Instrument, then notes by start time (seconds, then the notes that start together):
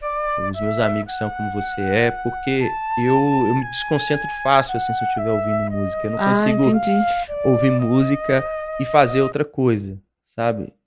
flute
0.01 D5
0.53 E5
1.05 F#5
2.59 A5
3.62 G#5
4.66 F#5
5.17 E5
5.69 D#5
6.73 F5
7.27 D5
7.78 D#5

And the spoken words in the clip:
os meus amigos são, como você é, porque eu, eu me desconcentro fácil, assim, se eu estiver ouvindo música. Eu não ah, consigo entendi. ouvir música e fazer outra coisa, sabe?